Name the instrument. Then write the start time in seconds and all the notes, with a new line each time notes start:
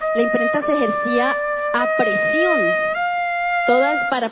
trumpet
0.00 D#5
0.61 D5
1.78 D#5
2.94 F5